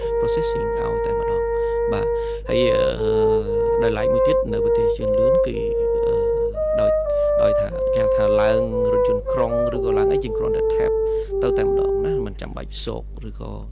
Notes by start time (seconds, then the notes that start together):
0.00 A#4
2.44 C5
2.96 A4
3.44 A#4
3.95 C5
4.47 A#4
4.99 C5
5.53 A#4
6.53 D#5
7.05 D5
7.70 C5
8.70 B4
9.24 C5
9.48 D5
9.73 G4
10.25 A4
11.28 G4